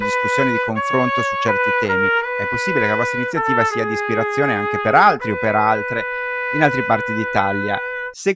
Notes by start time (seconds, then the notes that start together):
0.00 B4
0.74 C#5
1.47 B4
1.88 A#4
2.22 B4
3.35 A4
3.71 G#4
5.20 B4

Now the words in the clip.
discussione e di confronto su certi temi. È possibile che la vostra iniziativa sia di ispirazione anche per altri o per altre in altre parti d'Italia. Se